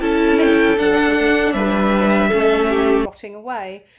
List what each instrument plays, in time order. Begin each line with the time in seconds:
0.00 cello C#4, viola E4, violin A4 A5
0.39 violin G5
0.77 cello D4, viola D4, violin F#5
1.52 cello G3, violin B4 E5
2.28 cello A3, viola C#4, violin A4
2.69 violin G4